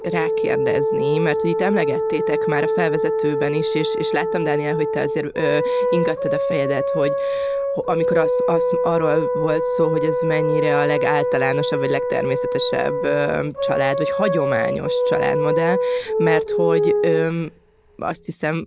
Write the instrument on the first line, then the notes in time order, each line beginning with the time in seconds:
horn
0.00 A4
5.34 B4
6.16 C#5
7.83 B4
13.55 C#5
14.81 B4
16.05 A4
16.45 G#4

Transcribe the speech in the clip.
rákérdezni, mert hogy itt emlegettétek már a felvezetőben is, és, és láttam, Dániel, hogy te azért ö, ingattad a fejedet, hogy, amikor az, az, arról volt szó, hogy ez mennyire a legáltalánosabb, vagy legtermészetesebb ö, család, vagy hagyományos családmodell, mert hogy ö, azt hiszem